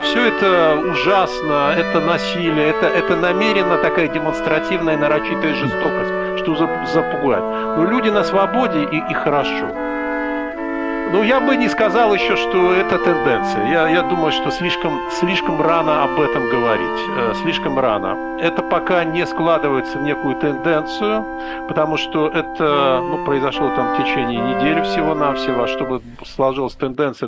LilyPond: <<
  \new Staff \with { instrumentName = "flute" } { \time 4/4 \tempo 4 = 74 d''2 e''2 | d''4 e''4 cis''4 d''4 | b'4 cis''4 b'4 e''4~ | e''2 f''2 |
g''2 a''2 | ais''2 g''2~ | g''1 | a''4 g''4 f''4 e''4 | }
  \new Staff \with { instrumentName = "oboe" } { \time 4/4 a'4 b'8 d''4. cis''4 | a'4 b'4 a'2 | gis'4 e'2~ e'8 fis'8 | gis'4 a'2 d''4~ |
d''4 c''2 d''4~ | d''2 c''2~ | c''1~ | c''4 d''4 c''8 b'8 c''4 | }
  \new Staff \with { instrumentName = "clarinet" } { \time 4/4 fis'2 b'4 a'8 g'8 | fis'4 e'2 fis'4 | b4 a4 gis8 a8 b8 cis'8 | d'4 e'4 d'8 e'8 f'4~ |
f'4 e'4 f'2~ | f'2 e'2~ | e'1 | f'4 d'4 g'2 | }
  \new Staff \with { instrumentName = "bassoon" } { \time 4/4 d'8 cis'8 b4 g4 a4 | d4 gis4 a8 g8 fis4 | e4 a4 e8 fis8 gis8 a8 | b4 cis'4 d'8 c'8 ais8 a8 |
ais8 g8 c'4 f'8 e'8 d'8 c'8 | ais8 a8 g4 c'2~ | c'1 | f4 b4 g4 c'4 | }
>>